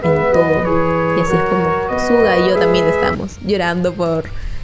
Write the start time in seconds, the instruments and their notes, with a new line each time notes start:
0.00 tuba G#3, trombone B3, horn B4, trumpet E5
0.29 tuba F#3, trumpet D#5
0.64 tuba E3, trombone G#4, trumpet C#5
1.26 tuba F#3, trombone F#4, horn A#4
1.88 tuba B3, horn B4, trumpet D#5
2.22 tuba A#3
2.52 tuba G#3, trombone G#4, trumpet E5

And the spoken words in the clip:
en todo. Y así es como Suga y yo también estamos llorando por